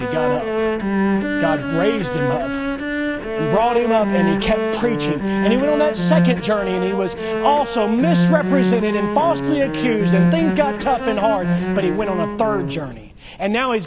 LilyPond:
\new Staff \with { instrumentName = "cello" } { \time 4/4 \tempo 4 = 150 b4 a4 g4 d'4 | cis'4 b4 cis'4 d'4 | a4 ais8 a8 g4 a4 | d4 g4 a4 f4 |
ais2 a4 ais4 | f4 fis4 gis4 cis4 | dis4 f4 fis8 gis8 ais8 c'8 | cis'8 f8 fis8 dis8 gis4 cis4 | }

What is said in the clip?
he got up. God raised him up and brought him up and he kept preaching. And he went on that second journey and he was also misrepresented and falsely accused and things got tough and hard. But he went on a third journey. And now he's